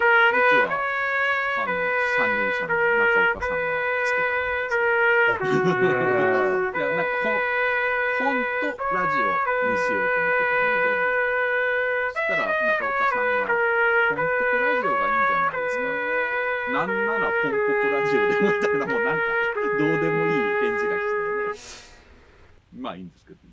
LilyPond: \new Staff \with { instrumentName = "trumpet" } { \time 4/4 \tempo 4 = 89 ais'8 b'8 cis''4. b'4. | ais'4 b'2 ais'4 | fis'2 b'2~ | b'4 cis''4 b'2~ |
b'2 e''8 dis''8 cis''8 b'8 | ais'4 b'4 cis''4 b'4~ | b'4 ais'4 gis'2 | ais'4 gis'2. | }